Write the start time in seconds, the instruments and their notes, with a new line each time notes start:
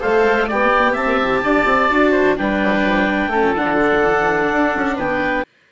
0.00 bassoon A3, viola A4, oboe C5, clarinet F5
0.47 bassoon B3, viola G4, oboe D5, clarinet G5
0.92 bassoon C4, oboe E5, clarinet A5
1.43 bassoon D4, oboe D5
1.65 bassoon C4
1.90 bassoon D4, viola F#4
2.11 oboe C5
2.36 bassoon G3, viola D4, oboe B4, clarinet G5
3.27 bassoon A3, viola C#4, oboe A4
3.55 bassoon D3, viola D4, clarinet F#5
4.52 bassoon D4
4.74 bassoon C#4
4.96 bassoon B3, oboe B4, clarinet G5